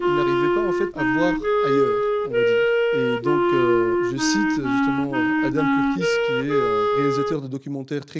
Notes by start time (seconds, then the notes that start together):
0.00 F4
0.95 D#4
1.40 G#4
2.30 A#4
3.22 F4
4.14 D#4
4.60 C#4
5.09 D#4
5.53 C#4
5.98 A#4
6.47 G#4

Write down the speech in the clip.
Il n'arrivait pas en fait à voir ailleurs, on va dire. Et donc, euh, je cite justement Adam Curtis, qui est un réalisateur de documentaires très